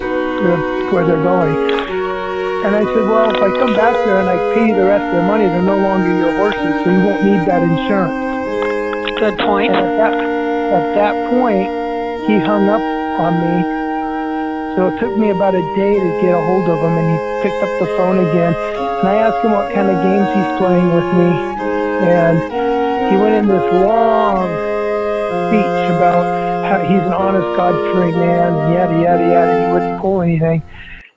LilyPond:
<<
  \new Staff \with { instrumentName = "flute" } { \time 4/4 \tempo 4 = 64 b'4 cis''2 dis''4 | f''2 g''2~ | g''4 gis''4 f''2~ | f''4 g''2. |
ais''4 gis''2 dis''4 | f''4 fis''4 gis''2 | fis''4 f''4 dis''4 f''4~ | f''4 d''4 dis''4 f''4 | }
  \new Staff \with { instrumentName = "violin" } { \time 4/4 fis'4. gis'8 ais'4 b'4~ | b'4 ais'2. | c''2 ais'2~ | ais'1~ |
ais'4 c''2. | cis''2. c''4 | ais'4 gis'8 ais'8 c''2~ | c''4 ais'2 a'4 | }
  \new Staff \with { instrumentName = "clarinet" } { \time 4/4 dis'4 cis'4 fis'2 | gis'4 d'4 dis'2~ | dis'2 d'2~ | d'4 dis'2.~ |
dis'2. gis'4~ | gis'4 cis'8 dis'8 f'4 dis'4 | cis'8 dis'8 f'8 g'8 gis'2~ | gis'4 f'4 ais4 c'4 | }
  \new Staff \with { instrumentName = "tuba" } { \time 4/4 b4 ais4 fis4 b4 | ais8 gis8 ais4 dis'4 d'4 | c'4 gis4 ais2~ | ais4 dis'2. |
g4 gis2. | cis'4 ais4 f8 g8 gis4 | ais8 c'8 cis'4 gis4 f4~ | f4 ais8 gis8 g4 f4 | }
>>